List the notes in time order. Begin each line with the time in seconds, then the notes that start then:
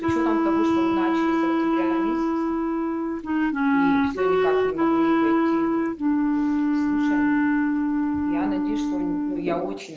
0.00 E4
3.23 D#4
3.51 C#4
4.14 F#4
4.74 E4
5.96 D4